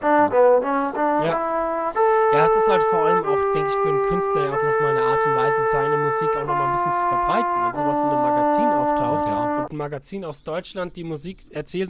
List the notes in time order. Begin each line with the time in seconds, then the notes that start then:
0.02 D4
0.30 B3
0.61 C#4
0.95 D4
1.30 E4
1.95 A4
3.23 G4
4.51 A4
6.47 F4
7.74 D4